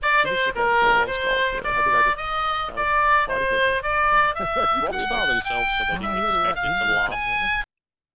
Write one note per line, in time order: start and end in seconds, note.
0.02 0.25 D5
0.25 0.52 C5
0.55 1.06 A#4
1.06 1.61 C5
1.63 2.16 D5
2.16 2.71 D#5
2.76 3.28 D5
3.28 3.82 C5
3.82 4.34 D5
4.34 4.89 E5
4.92 5.44 F#5
5.44 5.99 G5
6.02 6.55 E5
6.55 7.10 F5
7.11 7.64 G#5